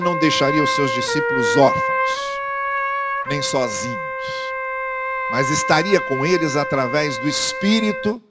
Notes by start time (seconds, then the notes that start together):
0.00 C5
1.07 A#4
1.62 C5
2.15 C#5
3.26 C5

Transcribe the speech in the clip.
não deixaria os seus discípulos órfãos, nem sozinhos, mas estaria com eles através do Espírito,